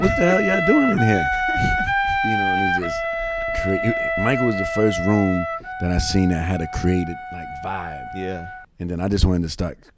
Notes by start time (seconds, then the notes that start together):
0.00 E5
0.96 F#5
1.86 G5
2.81 E5
5.62 F#5